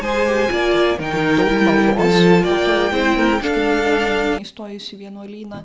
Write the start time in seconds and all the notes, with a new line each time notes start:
0.00 G#3 G#4 C5 G#5
0.26 G4
0.48 A#3 F4 D5
0.98 D#3 D#4 A#4 G5
1.47 G3 E4
1.95 F3 F4 A4 A5
2.43 A#3 D5 G5
2.91 C4 E4 C5
3.16 A#4
3.41 D4 A4 F5